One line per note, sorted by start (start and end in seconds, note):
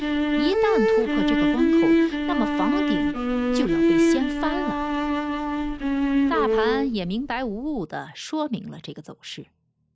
0.00 0.52 D4
0.52 1.05 A4
1.05 1.57 D4
1.57 2.10 E4
2.11 3.14 D4
3.14 3.66 B3
3.68 4.19 E4
4.19 5.77 D4
5.80 6.33 C#4
6.33 6.85 A3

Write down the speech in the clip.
一旦突破这个关口，那么房顶就要被掀翻了。”大盘也明白无误的说明了这个走势。